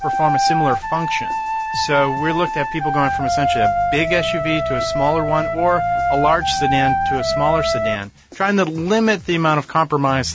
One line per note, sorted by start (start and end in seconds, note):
0.00 0.80 G5
0.81 2.80 A5
2.80 3.19 G5
3.19 3.96 F5
3.96 5.56 E5
5.56 6.36 F5
6.39 7.18 G5
7.18 7.96 E5